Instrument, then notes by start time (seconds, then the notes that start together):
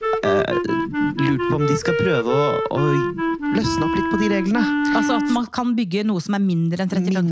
clarinet
0.01 A4
0.22 G4
0.48 F4
0.65 E4
0.90 D4
1.14 E4
1.35 F4
1.57 A4
1.83 A#4
2.25 A4
2.73 F4
3.14 E4
3.38 D4
3.60 E4
4.51 D4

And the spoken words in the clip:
uh, lurt på om de skal prøve å, å løsne opp litt på de reglene. Altså At man kan bygge noe som er mindre enn 35 kvadratmeter?